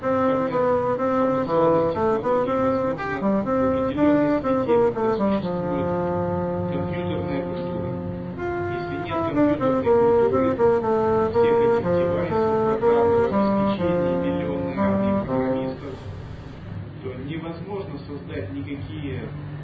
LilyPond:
\new Staff \with { instrumentName = "bassoon" } { \time 4/4 \tempo 4 = 122 c'4 b4 c'4 e4 | a8 b8 c'4 g'8 g8 c'4 | d'4 c'8 ais8 a8 g8 f4~ | f1~ |
f4 f'4. e'8 d'8 c'8 | ais4 c'8 ais8 a4 ais4 | f4 a4 ais4 g4 | f2 g4 c4 | }